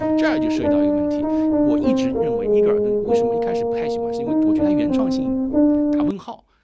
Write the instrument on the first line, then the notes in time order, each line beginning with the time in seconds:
tuba
0.00 D#4
0.63 D4
1.22 D#4
1.51 D4
1.83 C4
2.14 A#3
2.43 G#3
3.08 A#3
4.27 D#4
4.58 D4
4.89 C4
5.53 D4